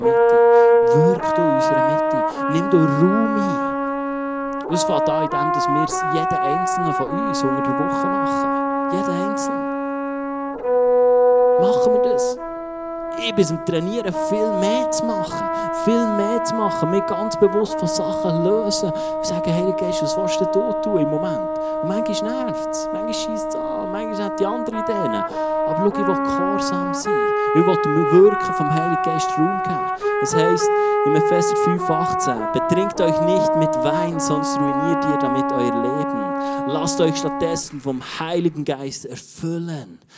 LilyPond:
\new Staff \with { instrumentName = "trombone" } { \time 4/4 \tempo 4 = 51 ais4 dis'4 cis'2 | dis'8 f'8 fis'4 cis'2~ | cis'4 b4. e'4. | dis'4 e'2 dis'4~ |
dis'1~ | dis'4 e'8 dis'8 cis'4 gis'4 | fis'4. gis'16 a'16 gis'4 fis'8 e'8 | dis'4 cis'2. | }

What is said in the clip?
Mitte. Wirkt in unserer Mitte. Nimm doch Raum ein. Und es fängt an in dem, dass wir es jeden Einzelnen von uns unter der Woche machen. Jeden Einzelnen. Machen wir das ich bin im Trainieren viel mehr zu machen. Viel mehr zu machen. Mich ganz bewusst von Sachen lösen. Und sagen, Heiliger Geist, was willst du tun im Moment? Und manchmal nervt es. Manchmal schießt es an. Manchmal hat die andere Ideen. Aber schau, ich will gehorsam sein. Ich will dem Wirken vom Heiligen Geist Raum geben. Es heisst im Epheser 5,18: Betrinkt euch nicht mit Wein, sonst ruiniert ihr damit euer Leben. Lasst euch stattdessen vom Heiligen Geist erfüllen.